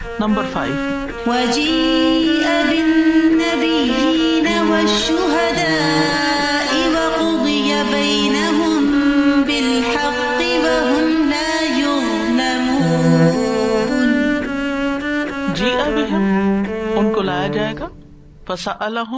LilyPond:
\new Staff \with { instrumentName = "cello" } { \time 4/4 \tempo 4 = 108 ais8 c'8 cis'4 ais4 c'4 | d'4 dis'4 ais4 c'8 ais8 | gis4 ais4 dis4 dis'8 d'8 | c'8 ais8 gis2. |
cis'4 ais4 b2 | e'2. e4 | a4 d'4 cis'4 d'8 cis'8 | b8 a8 g4 a4 d4 | }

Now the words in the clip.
Number five. جی ابہم، ان کو لایا جائے گا پسا